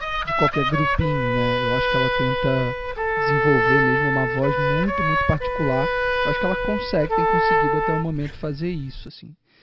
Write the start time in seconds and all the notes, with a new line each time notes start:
0.00 D#5
0.26 E5
0.52 D#5
0.72 C#5
0.99 B4
2.96 A4
4.42 B4
4.86 C#5
5.40 B4
7.09 A4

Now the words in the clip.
de qualquer grupinho, né? Eu acho que ela tenta desenvolver mesmo uma voz muito, muito particular. Eu acho que ela consegue, tem conseguido até o momento fazer isso, assim.